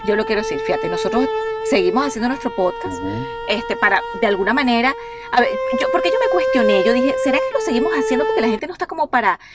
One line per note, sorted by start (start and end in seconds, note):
0.00 2.14 A4
2.18 5.37 A#4
5.37 7.51 C5
7.51 8.58 A4